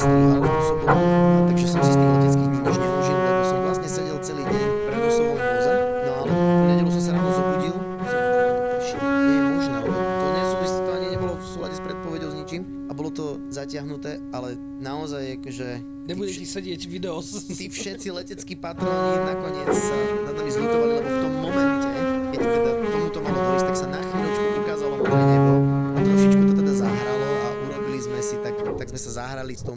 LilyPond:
\new Staff \with { instrumentName = "double bass" } { \time 4/4 \tempo 4 = 67 cis8 dis8 f4 cis4 fis4~ | fis4 gis8 ais8 b4 f4 | fis4 b4 cis'4 fis4~ | fis2 cis'2~ |
cis'1~ | cis'4 fis4 gis4 ais8 c'8 | cis'8 c'8 ais8 gis8 fis4 gis4 | cis4 g4 gis2 | }